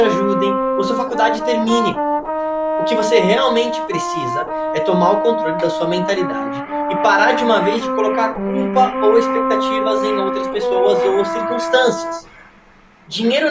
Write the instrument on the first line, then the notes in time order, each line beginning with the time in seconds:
trombone
0.00 C4
1.12 D4
1.38 D#4
1.67 F4
1.94 D4
2.26 D#4
3.90 F4
4.47 D#4
6.13 C#4
6.68 D4
7.78 C4
8.36 G3
8.90 C4
10.57 B3
11.12 E4